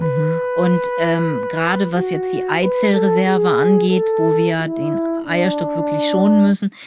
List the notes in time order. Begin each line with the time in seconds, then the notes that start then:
0.00 B4
1.94 F#4
2.62 B4
2.93 A4
3.24 G#4
3.88 A4
4.59 E4
5.24 D4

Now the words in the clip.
Mhm. Und ähm, gerade was jetzt die Eizellreserve angeht, wo wir den Eierstock wirklich schonen müssen,